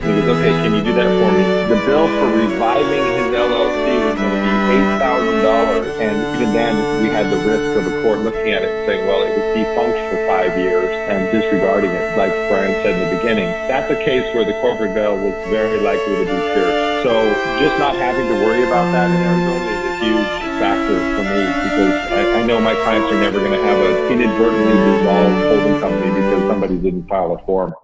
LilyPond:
<<
  \new Staff \with { instrumentName = "violin" } { \time 4/4 \tempo 4 = 72 e''4 d''2 cis''4 | d''4 e''2 fis''4~ | fis''2 e''2~ | e''1~ |
e''2.~ e''8 f''8~ | f''8 g''4 a''2~ a''8~ | a''4. f''4. e''8 e'16 e''16 | d''4 cis''4 d''4 b'4 | }
  \new Staff \with { instrumentName = "violin" } { \time 4/4 gis'4 a'4 b'4 fis'4~ | fis'4 b'4 a'2~ | a'1~ | a'1~ |
a'2~ a'8 cis''4 d''8~ | d''8 c''2.~ c''8 | d''8 e''2 d''8 cis''4 | b'4 a'2~ a'8 g'8 | }
  \new Staff \with { instrumentName = "viola" } { \time 4/4 b4 fis'4 e'2 | d'2 cis'4 d'4~ | d'2 cis'2~ | cis'1~ |
cis'2~ cis'8 a'4.~ | a'8 g'4 f'2~ f'8~ | f'8 e'4 d'16 cis'16 d'8 f'8 ais'8 e'8 | fis'4 e'4 d'2 | }
  \new Staff \with { instrumentName = "cello" } { \time 4/4 e4 fis4 gis4 ais4 | b8 a8 g4 a4 d4~ | d2 a2~ | a1~ |
a2.~ a8 d'8~ | d'8 e'4 f'4 f4 f'8~ | f'8 cis'4 d'4 ais4. | a4. g8 fis8 d8 g4 | }
>>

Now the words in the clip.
And he goes, okay, can you do that for me? The bill for reviving his LLC was going to be $8,000. And even then we had the risk of a court looking at it and saying, well, it was defunct for five years and disregarding it, like Brian said in the beginning. That's a case where the corporate veil was very likely to be pierced. So just not having to worry about that in Arizona is a huge factor for me because I, I know my clients are never going to have an inadvertently dissolved holding company because somebody didn't file a form.